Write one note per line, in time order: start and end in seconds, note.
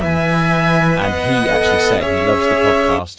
0.00 1.00 E3
0.00 1.49 B4
0.00 1.00 E5
0.00 1.00 G#5
1.00 2.00 B3
1.00 2.01 D#5
1.00 2.00 F#5
1.49 1.99 A4
2.00 2.99 C#4
2.00 2.99 G#4
2.00 2.99 C#5
2.00 2.99 E5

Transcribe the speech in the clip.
Um, and he actually said he loves the podcast.